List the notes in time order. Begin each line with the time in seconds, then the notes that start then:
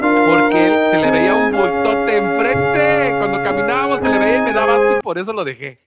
0.00 D4 F4 A#4 F5
0.50 D#4 G5
1.00 C4 G#4 G#5
1.51 C#4 F5
2.54 C#3
3.49 C#4
3.75 F#5
4.01 C4 D#4 G#5
4.51 G#3 G#4 C5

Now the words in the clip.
porque él se le veía un bultote enfrente. Cuando caminábamos se le veía y me daba asco y por eso lo dejé.